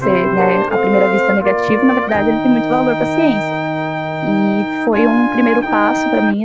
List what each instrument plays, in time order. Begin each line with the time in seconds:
0.00 tuba C4, trombone E4, horn G4, trumpet C5
0.35 tuba A#3, trombone D4
0.67 tuba A3, horn C5, trumpet F5
0.74 trombone C4
1.39 tuba A#3, trombone F4, horn A#4, trumpet D5
2.08 trombone D#4, trumpet G5
2.14 tuba D#3
4.22 tuba D#4
4.92 tuba D4, trombone F4, trumpet G#5
5.61 tuba D#4, trombone D#4, trumpet G5